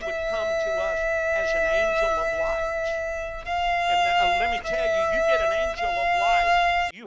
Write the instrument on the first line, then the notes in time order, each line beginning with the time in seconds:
violin
0.00 E5
3.45 F5
4.64 E5
5.76 F5